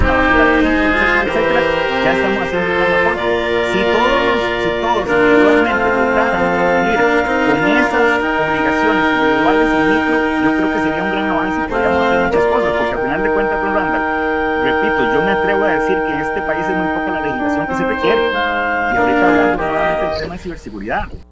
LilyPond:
<<
  \new Staff \with { instrumentName = "clarinet" } { \time 4/4 \tempo 4 = 95 c''1~ | c''4 d''2. | ais'4 f''2.~ | f''4 g''2.~ |
g''2~ g''8 f''4 d''8~ | d''8 g''2.~ g''8~ | g''1~ | g''4 f''2 dis''4 | }
  \new Staff \with { instrumentName = "oboe" } { \time 4/4 g'4 gis'4 ais'2 | a'4 ais'2. | f'2 a'4 ais'4~ | ais'1~ |
ais'2~ ais'8 c''4 ais'8~ | ais'1~ | ais'1 | c''2 ais'8 gis'8 g'4 | }
  \new Staff \with { instrumentName = "cello" } { \time 4/4 dis'4. f'8 g'2 | f'1 | d'4 c'2 d'8 dis'8 | f'8 d'8 dis'2.~ |
dis'2~ dis'8 c'4 f'8~ | f'8 dis'2.~ dis'8~ | dis'1~ | dis'2 d'4 ais4 | }
  \new Staff \with { instrumentName = "bassoon" } { \time 4/4 c'8 ais8 gis4 e4 c4 | f4 ais,2. | ais4 a4 f4 ais8 c'8 | d'8 ais8 dis'4. dis4.~ |
dis8 dis'2 a4 ais8~ | ais8 dis2.~ dis8~ | dis2 dis'4. d'8 | c'8 ais8 gis4 ais4 dis4 | }
>>